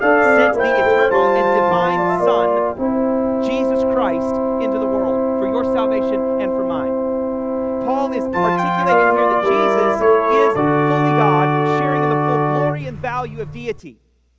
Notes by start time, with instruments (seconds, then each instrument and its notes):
0.00 tuba D4, trombone A4, horn D5, trumpet F5
0.23 tuba C4
0.53 tuba A#3, trombone E4, horn C5, trumpet G5
0.83 tuba A3
1.09 tuba G3, trombone F4, trumpet A5
1.68 tuba F3
1.96 horn D5
2.09 horn E5
2.19 tuba A#3, horn D5, trumpet G5
2.76 tuba C4, trombone E4, horn C5
8.32 tuba F3, trombone F4, trumpet A5
8.58 trumpet G5
8.87 tuba A#3, horn D5, trumpet F5
9.16 trumpet D5
9.41 tuba G3, trombone E4, horn A#4
9.98 tuba A3, horn A4, trumpet C#5
10.55 tuba D3, trombone F#4, trumpet D5